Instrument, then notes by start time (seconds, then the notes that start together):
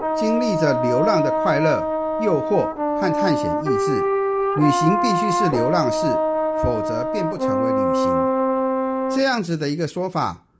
trombone
0.00 D#4
2.75 D4
3.65 G4
4.59 F4
5.54 D#4
7.36 C4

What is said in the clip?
经历着流浪的快乐、诱惑和探险意志，旅行必须是流浪式，否则便不成为旅行。这样子的一个说法，